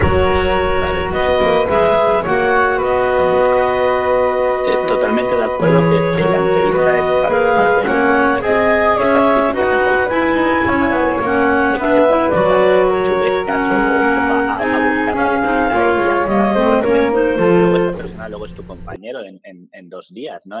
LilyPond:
<<
  \new Staff \with { instrumentName = "clarinet" } { \time 4/4 \tempo 4 = 107 cis''2 dis''4 e''4 | fis''4 dis''2.~ | dis''2 cis''2 | dis''4 f''4 fis''4 gis''4 |
e''4 fis''4 gis''2 | fis''4 e''4 d''4 cis''4 | fis''2 gis''4 f''4~ | f''4 dis''4 cis''8 c''4. | }
  \new Staff \with { instrumentName = "flute" } { \time 4/4 ais'2 b'2 | cis''4 b'2.~ | b'2. ais'4 | b'2 cis''4 dis''4 |
cis''4 b'2 cis''4~ | cis''4 b'2 ais'4~ | ais'2 gis'2 | cis''4. c''8 ais'4 a'4 | }
  \new Staff \with { instrumentName = "clarinet" } { \time 4/4 fis'2. gis'4 | fis'1~ | fis'2 gis'4 fis'4~ | fis'4 gis'4 cis'4 gis'4~ |
gis'4 fis'4 e'2 | cis'4 d'8 e'8 fis'2 | cis'2 dis'4 cis'8 dis'8 | f'4 ais8 c'8 cis'8 dis'8 f'4 | }
  \new Staff \with { instrumentName = "double bass" } { \time 4/4 fis2 b8 ais8 gis4 | ais4 b2.~ | b2 e4 fis4 | b4 ais8 gis8 ais4 c'4 |
cis'4 dis'4 e'8 dis'8 cis'8 b8 | ais4 b4 fis2~ | fis8 gis8 ais4 c'4 cis'8 c'8 | ais8 gis8 g8 a8 ais4 f4 | }
>>